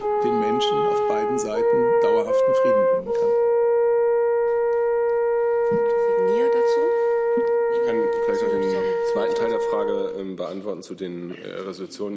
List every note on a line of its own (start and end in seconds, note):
0.00 1.51 G#4
1.53 2.25 A#4
2.25 3.01 C5
3.06 10.25 A#4